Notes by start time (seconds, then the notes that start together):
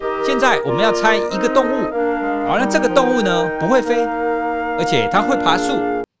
0.00 D#3 G4 A#4 D#5
0.65 A#3 F4 D5
1.28 C4 D#4 D#5
1.60 A4
1.90 A#3 D4 A#4 F5
2.20 G#3
2.56 G3 D#4 G5
2.87 F3
3.19 D#3
3.84 A#3 F5
5.11 A#2 D4
5.44 G#4